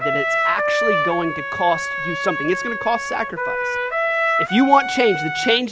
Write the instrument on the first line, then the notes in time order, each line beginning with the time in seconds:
trumpet
0.00 E5
0.56 D5
1.10 C#5
3.36 B4
3.90 E5
4.48 F#5